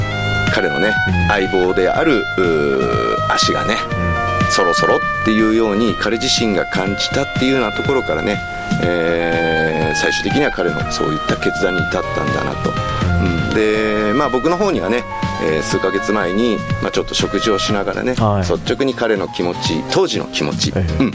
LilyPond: \new Staff \with { instrumentName = "oboe" } { \time 4/4 \tempo 4 = 108 f''4 fis''4 gis''8 fis''8 f''4~ | f''4 dis''2 d''4~ | d''2 dis''4 f''4~ | f''1~ |
f''8 g''4 gis''4 g''8 f''8 dis''8~ | dis''8 f''4 cis''4 dis''4 f''8~ | f''8 dis''2 cis''4.~ | cis''2. dis''4 | }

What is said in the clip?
彼のね、うん、相棒である足がね、うん。そろそろっていうように彼自身が感じたっていうようなところからね、えー、最終的には彼のそういった決断に至ったんだなと、うん、で、まあ、僕の方にはね、えー、数ヶ月前に、まあ、ちょっと食事をしながらね、はい、率直に彼の気持ち当時の気持ち、うん、